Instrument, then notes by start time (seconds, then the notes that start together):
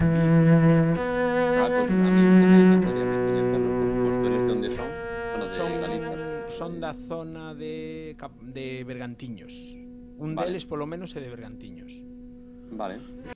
cello
0.00 E3
0.96 B3
1.88 F#3
2.85 B2
4.77 A#3
6.66 B3